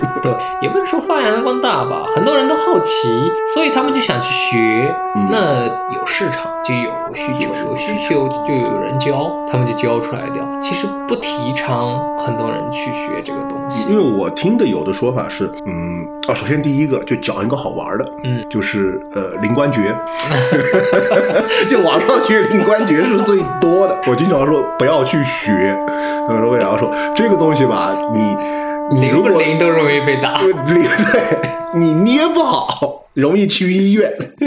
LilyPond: \new Staff \with { instrumentName = "trombone" } { \time 4/4 \tempo 4 = 59 fis'4 g'4 a'2 | fis'2 e'4 d'4~ | d'2 cis'4 d'4~ | d'4 cis'4 d'2~ |
d'2. e'4 | b'4 a'2 fis'4 | e'4 d'2.~ | d'2 e'2 | }